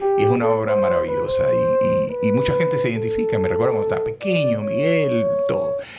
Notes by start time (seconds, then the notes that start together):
0.00 G4
0.40 A4
0.65 C5
1.07 B4
1.25 C5
2.08 B4
2.93 A4
4.20 D5
4.59 C#5